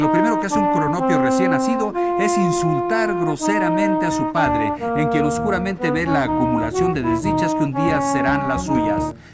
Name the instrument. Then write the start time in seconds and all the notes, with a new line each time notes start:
saxophone
0.00 D#4
0.48 D4
0.96 C4
1.90 F4
3.38 D#4
4.32 D4
4.77 A#3
5.77 B3
6.01 C#4
6.23 D#4
6.71 F#4
6.99 E4
7.20 D#4
7.69 C#4
8.64 D#4